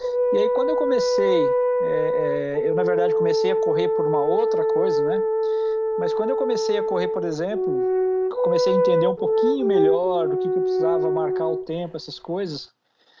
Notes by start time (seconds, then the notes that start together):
0.00 B4
2.52 A4
7.50 F#4
8.33 B4
9.17 A4
9.58 G4
10.01 F#4